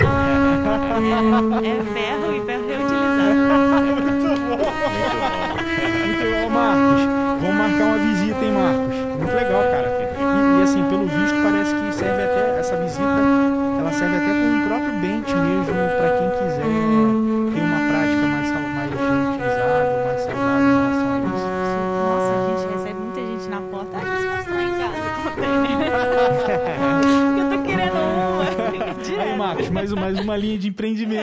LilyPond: \new Staff \with { instrumentName = "double bass" } { \time 4/4 \tempo 4 = 65 cis'4 a4 gis4 cis'4~ | cis'4 dis'4 e'4 cis'4 | d'4 c'4 b4 cis'4 | d'4 b4 cis'4 d'4~ |
d'8 cis'8 b4 a4 d'4~ | d'8 cis'8 b4 cis'4 fis4~ | fis2 fis'8 f'8 dis'8 cis'8 | b4 cis'4 fis2 | }